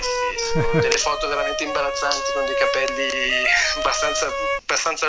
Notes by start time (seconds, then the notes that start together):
0.00 B4
0.33 A#4
1.00 D#5
1.65 C#5
3.28 D#5
3.45 F5
3.61 D#5
4.28 C#5